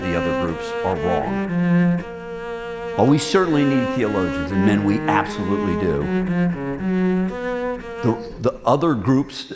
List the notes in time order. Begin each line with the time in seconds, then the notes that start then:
0.00 C4
0.48 A#3
0.96 A3
1.26 G3
1.48 F3
2.01 A#3
3.50 C4
4.02 C#4
4.49 G3
4.76 D#3
5.25 G#3
6.02 F#3
6.28 F3
6.53 C#3
6.79 F#3
7.29 B3
7.79 A#3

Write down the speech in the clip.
the other groups are wrong. While we certainly need theologians, and men we absolutely do, the, the other groups